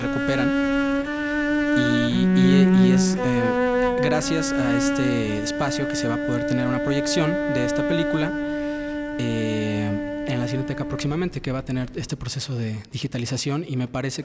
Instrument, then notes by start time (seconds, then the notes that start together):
cello
0.00 C#4
1.05 D4
2.12 F#3
3.16 B3
4.21 C#4
5.26 D4